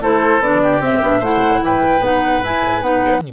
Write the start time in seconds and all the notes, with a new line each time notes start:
0.00 A3 E4 A4 C5
0.39 B3 D4 D5
0.62 G4
0.80 C4 E5
1.02 B3 D4
1.19 A3 E4 C5 F#5
1.62 E3 B4 G5
1.99 B3 D#4 F#5
2.43 E4 G#5
2.81 B3 D#4 F#5